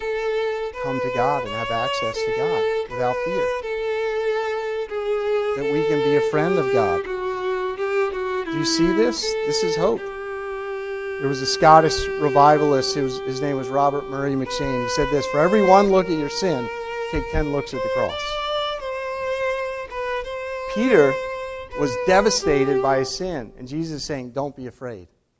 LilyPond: \new Staff \with { instrumentName = "violin" } { \time 4/4 \tempo 4 = 83 a'4 b'4 cis''4 a'4 | b'4 a'4.~ a'16 gis'4 a'16~ | a'8. g'4 fis'4 g'8 fis'8 e'16~ | e'8. a'4 g'2~ g'16~ |
g'1 | b'4 c''4 ais'2~ | ais'8 c''8 d''4 c''4. b'8 | c''2 b'4 g'4 | }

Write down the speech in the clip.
come to God and have access to God without fear. That we can be a friend of God. Do you see this? This is hope. There was a Scottish revivalist, was, his name was Robert Murray M'Cheyne. He said this For every one look at your sin, take 10 looks at the cross. Peter was devastated by his sin, and Jesus is saying, Don't be afraid.